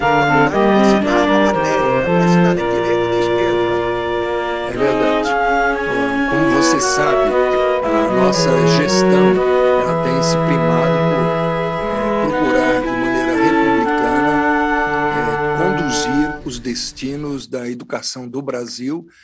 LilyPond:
<<
  \new Staff \with { instrumentName = "clarinet" } { \time 4/4 \tempo 4 = 117 f''4 dis''4 d''4 c''4~ | c''4 d''2.~ | d''4~ d''16 dis''4 f''4 gis''8.~ | gis''4~ gis''16 fis''8 e''8 dis''4 e''8 dis''16~ |
dis''16 cis''2 dis''4 e''8.~ | e''1 | fis''4 gis''4 a''4 fis''4~ | fis''1 | }
  \new Staff \with { instrumentName = "saxophone" } { \time 4/4 ais'8 a'8 g'4 f'8 ais'4. | a'4 ais'2.~ | ais'4~ ais'16 gis'2~ gis'8.~ | gis'16 cis''2 b'4.~ b'16~ |
b'4~ b'16 ais'4 b'4.~ b'16~ | b'1~ | b'2 a'2~ | a'1 | }
  \new Staff \with { instrumentName = "viola" } { \time 4/4 d'8 c'8 ais8 c'8 d'4 g'4 | f'1~ | f'4~ f'16 dis'4 cis'4.~ cis'16~ | cis'16 e'4 fis'2 e'8 fis'16~ |
fis'16 gis'4 fis'2 gis'8.~ | gis'1 | dis'4 e'2 d'4~ | d'1 | }
  \new Staff \with { instrumentName = "cello" } { \time 4/4 d4 g4 ais8 g8 dis8 c8 | f4 ais,2.~ | ais,16 ais4 c'4 cis'4.~ cis'16~ | cis'8. b8 ais4 b8 ais8 gis8 fis16~ |
fis16 e4 fis4 b4 e8.~ | e2. gis4 | b4 e'4 cis'4 d'4~ | d'4 d2. | }
>>